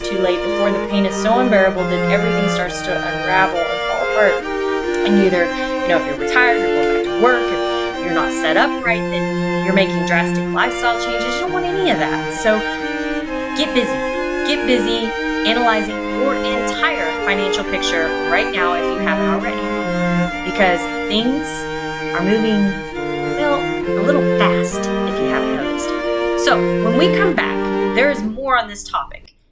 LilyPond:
<<
  \new Staff \with { instrumentName = "violin" } { \time 4/4 \tempo 4 = 68 d''4 dis''4 f''4 g''4 | f''4 g''2 f''4 | g''2 a''2 | f''4 g''2 gis''4~ |
gis''4 g''4 f''2 | g''4 dis''4 f''2 | g''2 f''4 c''4 | dis''4 d''4 c''4 ais'4 | }
  \new Staff \with { instrumentName = "violin" } { \time 4/4 ais'2 c''8 d''8 dis''4 | d''8 c''8 ais'4 c''4 a'4 | d''4 c''2. | d''4 ais'2 c''4~ |
c''8 ais'4. c''4 ais'8 gis'8 | g'2 c''4 ais'4~ | ais'2. a'4 | g'4 f'8 ais'4 a'8 g'4 | }
  \new Staff \with { instrumentName = "viola" } { \time 4/4 f'4 g'4 gis'4 ais'4~ | ais'8 gis'8 g'8 f'8 dis'4 f'4~ | f'4 e'4 f'2~ | f'4 dis'2. |
f'4 dis'2 d'4~ | d'4 dis'2 d'4 | dis'2 f'2 | ais8 c'8 d'16 dis'16 f'4 dis'8 d'4 | }
  \new Staff \with { instrumentName = "cello" } { \time 4/4 ais8 gis8 g4 f4 dis4 | ais4 dis'8 d'8 c'4 d'4 | ais4 c'4 f2 | ais4 dis4 dis'8 d'8 c'4 |
d'4 dis'4 gis4 ais4 | b4 c'8 g8 gis8 f8 ais4 | dis2 d8 dis8 f4 | g8 a8 ais4 f4 g4 | }
>>